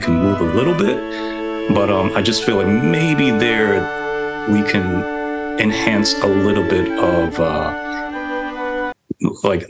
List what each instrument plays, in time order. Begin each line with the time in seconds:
0.00 bassoon G#3, viola B3, violin B4, clarinet E5
0.41 clarinet D5
0.79 bassoon A3, viola E4, violin A4, clarinet C#5
1.63 bassoon A2
2.40 viola D4, clarinet F#5
2.47 bassoon D3
4.88 bassoon D4
5.67 bassoon C#4, viola E4, clarinet A5
6.11 viola D4
6.47 viola E4
6.89 clarinet G5
7.29 bassoon D4, viola D4, clarinet F#5
8.10 bassoon B3, violin B4, clarinet G5
8.54 clarinet F#5